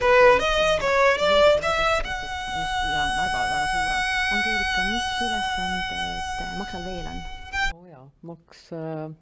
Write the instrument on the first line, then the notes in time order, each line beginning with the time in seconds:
violin
0.00 B4
0.39 D#5
0.80 C#5
1.17 D5
1.62 E5
2.04 F#5
7.51 G5